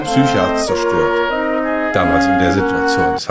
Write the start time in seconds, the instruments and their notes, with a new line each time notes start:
0.00 bassoon A3, oboe C5, flute F5
0.07 clarinet C4
0.37 flute D#5
0.66 bassoon A#3, clarinet F4, oboe A#4, flute C#5
1.28 bassoon C4, clarinet D#4, flute D#5
1.63 oboe G#4
1.92 clarinet C#4, bassoon C#4, flute F5
2.56 bassoon A#3, oboe F#4, flute F#5